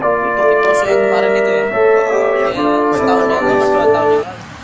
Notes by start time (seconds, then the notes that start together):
0.00 A#3 F4 D5
0.41 A3
0.85 G3 A#4 E5
1.69 A3 A4 C#5
2.11 G4
2.54 D4 F4 A4 D5
2.97 C4 E4
3.38 B3 D4 G4
3.81 A3 A4